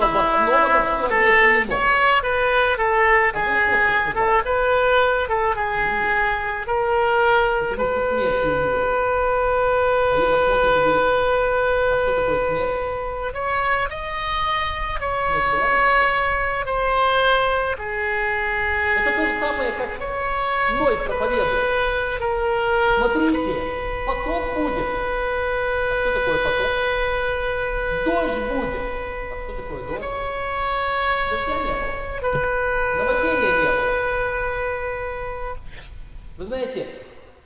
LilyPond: \new Staff \with { instrumentName = "oboe" } { \time 4/4 \tempo 4 = 54 e'4 a'8 cis''8 b'8 a'8 gis'8. a'16 | b'8. a'16 gis'4 ais'4 b'4~ | b'1 | cis''8 dis''4 cis''4. c''4 |
gis'2 cis''4 b'4 | ais'4 b'2.~ | b'2. cis''4~ | cis''4 b'2. | }